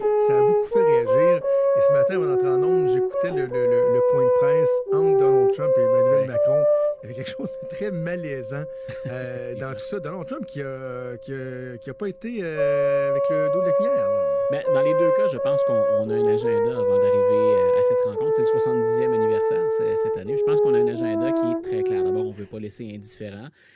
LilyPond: \new Staff \with { instrumentName = "horn" } { \time 4/4 \tempo 4 = 86 gis'4 ais'8 c''8 cis''4 fis'4~ | fis'8 cis''16 fis'16 b'2 g'4 | c''4 d''4 c''2~ | c''1~ |
c''2 cis''2~ | cis''4 c''4 cis''4 gis'8 ais'8 | b'2 a'2~ | a'4 gis'4 e'4 fis'4 | }